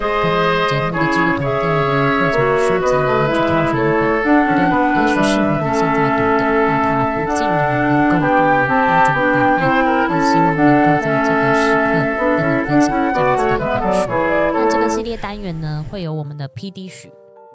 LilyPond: <<
  \new Staff \with { instrumentName = "flute" } { \time 4/4 \tempo 4 = 128 dis''2 cis''4 e''4~ | e''2 dis''4 e''4 | cis''4 fis''2 e''4~ | e''2.~ e''8 fis''8~ |
fis''4. g''4 a''4 g''8~ | g''4. a''4 fis''4 e''8~ | e''2. fis''4~ | fis''4 e''8 d''8 cis''8 d''8 cis''4 | }
  \new Staff \with { instrumentName = "oboe" } { \time 4/4 c''2 gis'4 cis''4~ | cis''2 b'2 | a'2 b'2 | a'1~ |
a'4. g'2~ g'8~ | g'8 c''8 ais'8 a'2~ a'8~ | a'1 | d''8 cis''8 b'8 a'8 gis'4 a'4 | }
  \new Staff \with { instrumentName = "clarinet" } { \time 4/4 gis'2 e'4 gis'4~ | gis'4 fis'2 e'4~ | e'4 d'2. | cis'2.~ cis'8 d'8~ |
d'2~ d'8 c'4 d'8~ | d'8 e'2 d'4 cis'8~ | cis'2 d'8 e'8 d'8 e'8 | fis'4 b4 e'2 | }
  \new Staff \with { instrumentName = "bassoon" } { \time 4/4 gis2 cis2 | cis'4 ais4 b8 a8 gis4 | a4 d'8 cis'8 b8 a8 g4 | a2.~ a8 d'8~ |
d'4. b4 c'4 b8~ | b8 c'4 cis'4 d'4 a8~ | a2 b8 cis'8 d'8 cis'8 | b8 a8 gis8 fis8 e4 a4 | }
>>